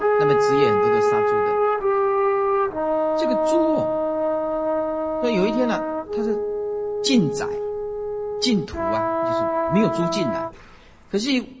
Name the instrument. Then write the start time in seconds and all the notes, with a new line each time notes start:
trombone
0.00 G#4
1.80 G4
2.70 D#4
6.05 G#4
8.73 E4